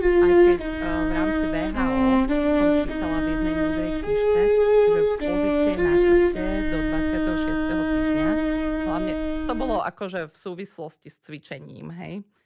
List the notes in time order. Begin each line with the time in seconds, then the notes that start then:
0.00 F4
0.58 D#4
1.74 C4
2.28 D4
2.88 D#4
4.03 G#4
5.19 D4
5.77 F4
6.34 D#4